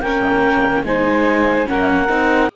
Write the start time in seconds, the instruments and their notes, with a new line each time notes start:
0.00 cello A#3, viola C#4, saxophone A#4, clarinet G5
0.83 cello G#3, viola D#4, saxophone C5, clarinet G#5
1.65 cello A#3, viola C#4, saxophone A#4, clarinet F#5
2.09 cello C4, viola D#4